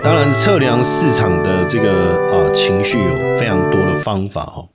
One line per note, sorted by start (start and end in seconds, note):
0.00 0.59 A2
0.00 0.58 C#4
0.00 0.29 A4
0.00 0.58 E5
0.30 0.58 G4
0.58 1.74 D3
0.58 1.74 A3
0.58 1.72 F#4
0.58 2.90 D5
1.72 2.02 G3
1.72 2.89 B3
1.72 3.45 G4
2.02 2.30 F#3
2.30 2.88 G3
2.89 3.45 C3
2.89 3.18 C4
2.89 3.48 E5
3.18 3.47 B3
3.45 4.03 D3
3.45 4.03 A3
3.45 4.03 F#4
3.45 4.03 D5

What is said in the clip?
当然，测量市场的这个啊情绪有非常多的方法哈。